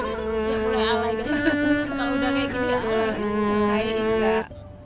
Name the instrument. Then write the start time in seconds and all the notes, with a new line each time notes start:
cello
0.00 A3
1.24 D4
1.87 C#4
2.52 B3
2.81 A3
3.17 G#3
3.80 A3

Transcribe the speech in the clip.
ya mulai alay guys. Hmm, Kalau udah kayak gini ya alay. Hai Ica,